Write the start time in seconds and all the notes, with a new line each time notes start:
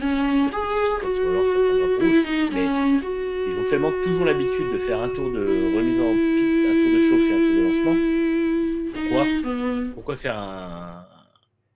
0.00 C#4
0.52 G#4
1.02 F#4
2.00 E4
2.24 D#4
2.51 C#4
3.02 F#4
5.46 E4
8.95 D#4
9.43 B3